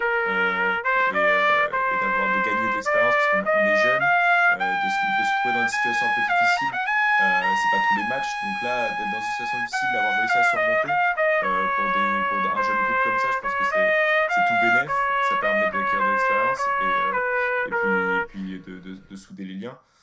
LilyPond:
\new Staff \with { instrumentName = "trumpet" } { \time 4/4 \tempo 4 = 105 ais'4. c''8 d''4 c''4~ | c''4 d''4 dis''4 f''4 | g''2 gis''4 f''8 ais''16 fis''16 | gis''4 ais''4 gis''2~ |
gis''4 fis''4 f''8 dis''8 f''8 dis''8 | cis''2 c''4. cis''8 | dis''4 f''4 cis''4 dis''8 cis''8 | c''4 cis''4 b'4 ais'4 | }